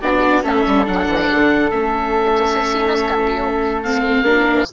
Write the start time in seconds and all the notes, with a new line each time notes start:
0.00 B3 D4 F#4 D5
0.42 A3 C#4 A4 E5
0.66 G3
0.84 F#3 D4 F#5
1.07 E3
1.30 D3
1.70 A3 C#4 E5
3.83 C4 F5
4.22 A#3 D4 A#4